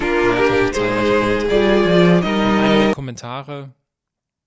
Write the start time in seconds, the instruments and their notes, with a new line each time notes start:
0.00 cello A#3, viola D4, violin F4 A#4
0.36 violin G4
0.71 cello G#3, viola D#4, violin G#4 C5
1.49 cello G3, viola F4, violin D5
1.85 cello F3
2.21 cello G3, viola D#4, violin A#4 D#5